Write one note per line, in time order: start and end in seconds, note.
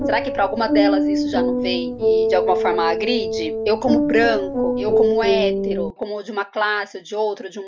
0.00 0.67 C#4
0.67 1.33 D4
1.33 1.99 B3
1.99 3.85 A3
3.87 4.20 D4
4.21 4.54 C#4
4.54 4.88 B3
4.89 5.22 A3
5.22 5.90 G3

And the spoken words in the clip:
Será que para alguma delas isso já não veio e de alguma forma agride? Eu, como branco, eu, como hétero, como de uma classe ou de outra, de um